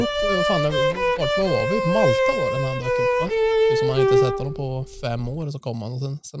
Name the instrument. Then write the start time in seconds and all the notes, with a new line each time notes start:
violin
0.00 D5
0.70 C5
0.95 B4
1.20 D5
1.45 C5
2.82 B4
3.29 A4
3.94 G4